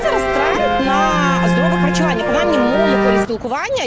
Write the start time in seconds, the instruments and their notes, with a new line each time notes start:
0.00 cello C4 G4, oboe C5, flute E5
0.31 cello A#3
0.55 cello G#3 F4, flute F5
0.83 cello G3, flute G5
1.10 cello F3, flute G#5
2.16 cello A#3, oboe A#4, flute D5
2.41 cello G#3
2.70 cello G3 G4, flute D#5